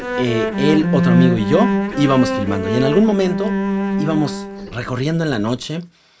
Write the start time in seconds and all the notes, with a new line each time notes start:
0.00 B3
0.26 A3
0.52 G3
0.82 F3
1.37 G3
1.93 C4
2.46 A3
3.01 G3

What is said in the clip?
eh, él, otro amigo y yo íbamos filmando, y en algún momento íbamos recorriendo en la noche